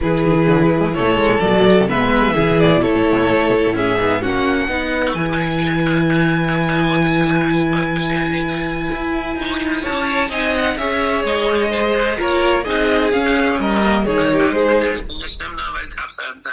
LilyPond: <<
  \new Staff \with { instrumentName = "violin" } { \time 4/4 \tempo 4 = 128 b'2 cis''4 d''4 | e''4. d''8 cis''2 | e''4 fis''2 gis''4~ | gis''1~ |
gis''1~ | gis''4 a''4 gis''8 fis''8 e''4 | dis''2 cis''4 dis''4 | f''4 dis''4 cis''4 c''4 | }
  \new Staff \with { instrumentName = "violin" } { \time 4/4 gis'2 a'2 | b'4 gis'4 a'2 | gis'4 fis'4 b'2~ | b'1~ |
b'1~ | b'4 cis''4 dis''4 cis''4~ | cis''4 c''4 ais'4 gis'4~ | gis'4 ais'4 gis'8 g'8 gis'4 | }
  \new Staff \with { instrumentName = "viola" } { \time 4/4 e'2. fis'4 | b4 e'2.~ | e'8 dis'8 cis'4 dis'4 e'4~ | e'1~ |
e'1~ | e'2 dis'4 gis'4~ | gis'2 f'4 dis'4 | cis'4. ais8 dis'2 | }
  \new Staff \with { instrumentName = "cello" } { \time 4/4 e2 a8 gis8 fis4 | gis4 e4 a2 | cis'8 b8 ais4 b4 e4~ | e1~ |
e2. e'4 | dis'4 cis'4 c'4 cis'4 | gis2 ais4 c'4 | cis'4 g4 dis4 gis4 | }
>>